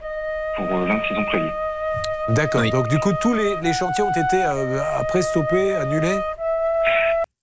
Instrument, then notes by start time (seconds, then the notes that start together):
flute
0.00 D#5
3.62 F#5
4.54 D#5
6.37 E5